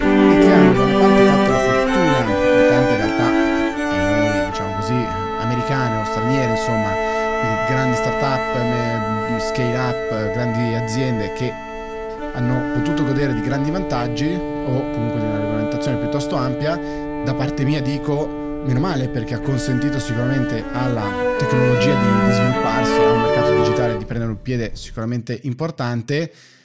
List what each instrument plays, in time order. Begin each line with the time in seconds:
0.00 cello G3, viola B3, violin D4 G4
0.37 cello F#3, viola A3
0.74 cello G3, viola B3, violin G4 D5
1.49 viola C4, cello C4, violin E5
1.85 violin A4 F#5
2.24 cello B3, viola D4, violin B4 G5
2.99 cello C#4, viola E4, violin A4
3.72 cello D4, viola D4, violin F#5
4.50 cello A3, viola C#4, violin E5
12.17 cello D4, viola D4, violin F#5
13.67 cello D3
19.46 cello D4
20.60 cello C#4
20.98 cello B3, violin B4
21.35 cello A3
21.73 cello G3, violin E5
22.49 cello A3, viola C#4, violin A4
22.88 violin D5
23.23 cello D3, viola F#4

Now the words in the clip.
e che hanno da una parte fatto la fortuna di tante realtà ai noi, diciamo così, americane o straniere, insomma, quindi grandi start-up, scale up, grandi aziende che hanno potuto godere di grandi vantaggi o comunque di una regolamentazione piuttosto ampia. Da parte mia dico meno male perché ha consentito sicuramente alla tecnologia di, di svilupparsi, a un mercato digitale di prendere un piede sicuramente importante.